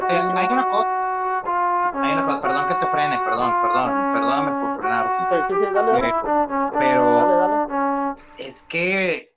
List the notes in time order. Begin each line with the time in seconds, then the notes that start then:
0.00 F#4
1.46 F4
1.93 C#4
2.43 F#4
3.40 F4
3.83 C#4
4.82 F#4
5.51 G4
5.75 F#4
6.00 E4
6.25 D4
6.48 C#4
6.73 D4
7.68 C#4